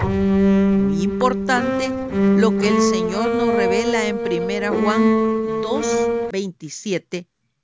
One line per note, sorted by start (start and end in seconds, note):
0.00 1.55 G3
1.57 2.10 C4
2.10 2.63 G3
2.64 3.13 A3
3.13 4.71 A#3
4.75 5.79 A3
5.79 6.31 A#3